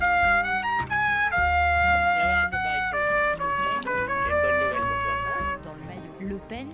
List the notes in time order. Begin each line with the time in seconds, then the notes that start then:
0.00 F5
0.43 F#5
0.63 A#5
0.89 G#5
1.31 F5
2.51 F#5
2.92 D5
3.39 C#5
3.85 B4
4.07 C#5
4.29 D5
4.73 C#5